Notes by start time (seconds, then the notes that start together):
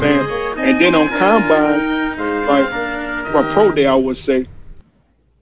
0.00 G#3 G#4 C5 D#5
0.28 A#3 C#5
0.53 C4 D#4 D#5 G#5
0.84 C5
1.09 D4 F4 A#4
1.62 D#4 G5
2.17 G#3 C5 F5
2.45 D4
2.59 C4
2.71 A#3 D4 A#4
3.23 D#3 G4 D#5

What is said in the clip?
saying? And then on combine, like my pro day, I would say,